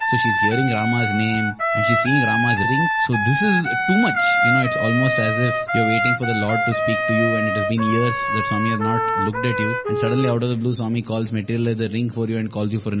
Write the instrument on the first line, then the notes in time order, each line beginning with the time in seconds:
trumpet
0.00 A5
0.51 F#5
1.59 E5
2.05 G#5
2.57 A5
3.11 G#5
3.64 F#5
4.15 F5
4.63 D#5
5.67 F5
6.21 F#5
6.48 F5
6.71 D#5
7.77 C#5
8.79 A4
9.33 B4
9.85 G#4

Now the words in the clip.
So she's hearing Rama's name and she's seeing Rama's ring. So this is too much. You know, it's almost as if you're waiting for the Lord to speak to you and it has been years that Swami has not looked at you and suddenly out of the blue Swami calls materialize the ring for you and calls you for an